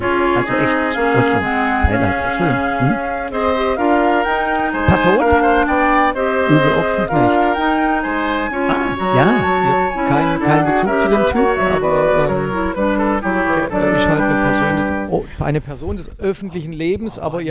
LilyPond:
<<
  \new Staff \with { instrumentName = "flute" } { \time 4/4 \tempo 4 = 127 cis''4 dis''4 f''4 fis''4 | f''2. dis''4 | f''4 g''4 gis''4 f''4 | g''4 dis''2 f''4 |
g''4 gis''2 ais''8 gis''8 | a''4 gis''4 fis''4 e''4 | fis''8 e''8 d''4 cis''4 b'4 | cis''4 d''4 b'2 | }
  \new Staff \with { instrumentName = "oboe" } { \time 4/4 gis'1~ | gis'2. c''4 | ais'2 c''4 ais'8 c''8 | d''4 c''2 ais'4~ |
ais'4 c''4 cis''2~ | cis''4. b'8 a'8 gis'8 ais'8 b'8 | cis''4 b'4 ais'4 b'8 a'8 | g'4 a'4 g'2 | }
  \new Staff \with { instrumentName = "clarinet" } { \time 4/4 f'4 dis'4 cis'4 c'4 | cis'2. gis'8 g'8 | f'4 dis'2 d'4~ | d'4 g'4 gis'4 f'4 |
dis'2 f'4 fis'4~ | fis'4 e'4. fis'8 g'4 | fis'2~ fis'8 e'8 d'4 | e'4 d'2. | }
  \new Staff \with { instrumentName = "bassoon" } { \time 4/4 cis'4 c'4 ais4 gis4 | cis'4 cis4 cis'4 c'4 | d'4 dis'4 gis4 ais4 | b4 c'2 d'4 |
dis'4 gis4 cis'4 fis8 gis8 | fis4 cis'4 d'4 cis'8 b8 | ais8 fis8 b4 fis4 g4 | fis8 e8 fis4 g2 | }
>>